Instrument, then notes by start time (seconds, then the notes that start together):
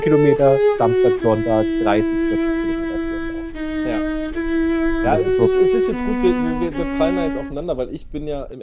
viola
0.00 A4
0.40 G#4
0.78 F#4
1.19 E4
3.53 D#4
4.34 E4
5.12 F#4
5.91 B3
6.73 C#4